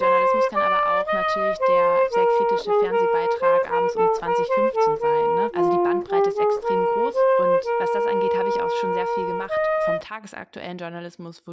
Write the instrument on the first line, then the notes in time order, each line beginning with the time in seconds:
saxophone
0.00 C5
0.53 D5
1.05 D#5
1.59 C5
2.10 A#4
2.64 G#4
2.88 A#4
3.39 C5
3.68 A#4
3.94 A4
4.24 A#4
4.47 C5
4.72 A4
4.99 A#4
5.51 F4
6.07 G4
6.32 G#4
6.61 A#4
7.13 C5
7.63 A#4
9.48 D#5